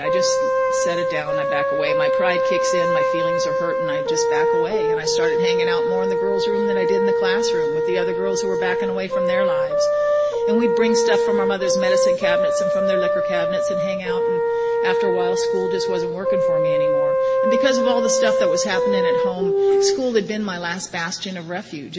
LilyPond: \new Staff \with { instrumentName = "horn" } { \time 4/4 \tempo 4 = 96 c''2 cis''4 c''4~ | c''2~ c''8 ais'4 a'8 | ais'1~ | ais'2~ ais'8 c''4 d''8~ |
d''8 ais'2 c''4 d''8~ | d''2~ d''8 ais'4.~ | ais'2 c''2~ | c''2 b'4 g'4 | }